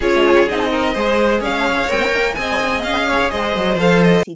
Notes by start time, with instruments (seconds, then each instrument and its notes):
0.00 cello C#4, viola F4, violin G#4 C#5
0.48 cello C4, viola D#4, violin D#5
0.70 violin A#4
0.93 cello G#3, viola G#4, violin C5
1.40 cello C#4, violin C#5 F5
1.88 cello C4, viola A#4, violin G5
2.12 cello A#3
2.34 cello C4, viola G#4, violin D#5 G#5
2.83 cello C#4, violin F5
3.08 violin C#5
3.30 cello G#3, violin C5 D#5
3.56 cello F#3
3.75 cello F3, viola A4, violin F5
4.03 violin D#5